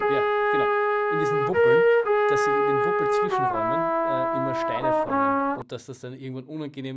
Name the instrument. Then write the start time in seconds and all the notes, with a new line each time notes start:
trombone
0.00 G#4
1.53 A#4
2.05 G#4
3.30 F#4
3.53 E4
4.81 D#4
5.08 C#4